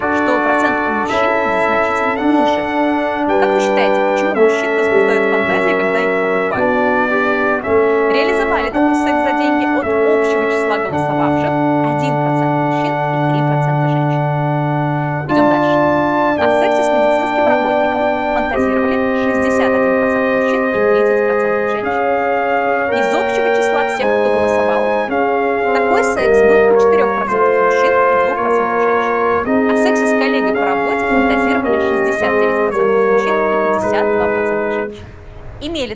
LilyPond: <<
  \new Staff \with { instrumentName = "trumpet" } { \time 4/4 \tempo 4 = 55 d''4 e''4 fis''4 g''4 | e''2 d''4 e''4 | fis''4 e''4 fis''2~ | fis''2 a''4 g''4~ |
g''4 dis''2. | f''4 g''4 gis''4 f''4 | dis''8 cis''8 c''4 cis''4 dis''4 | f''4 dis''4 cis''4 b'4 | }
  \new Staff \with { instrumentName = "horn" } { \time 4/4 a'2. b'4 | a'4 ais'4 fis'8 d'8 a'4~ | a'1~ | a'2 d''2~ |
d''4 c''2. | cis''2 c''4 gis'4 | ais'4 c''4 ais'4 gis'4~ | gis'4 g'8 gis'8 ais'4 gis'4 | }
  \new Staff \with { instrumentName = "trombone" } { \time 4/4 fis'4 e'4 d'2 | cis'2 d'8 g'8 cis'4 | d'4 cis'4 d'2~ | d'2 f'4 d'4~ |
d'4 g'2 gis'4~ | gis'4 ais'4 dis'4 cis'8 c'8 | ais4 f'2 dis'4 | cis'4. c'8 ais8 dis'4. | }
  \new Staff \with { instrumentName = "tuba" } { \time 4/4 d'4 cis'4 d'4 g4 | a8 g8 fis4 b4 a4 | d'4 a4 d2~ | d2 d'4 ais4 |
b4 c'2 gis4 | cis'4 ais4 gis4 cis'4 | g4 a4 ais4 c'4 | cis'8 c'8 ais8 gis8 g4 gis4 | }
>>